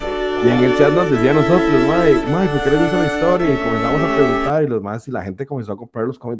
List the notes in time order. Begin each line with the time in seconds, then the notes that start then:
0.00 D4 F#4 A4 D5
1.12 C#4 E4 E5
2.25 D4 F#5
3.38 A3 C#4 E5
3.95 G4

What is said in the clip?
Y en el chat nos decía a nosotros, mae, mae, ¿por qué le gusta la historia? Y comenzamos a preguntar y los más, y la gente comenzó a comprar los cómics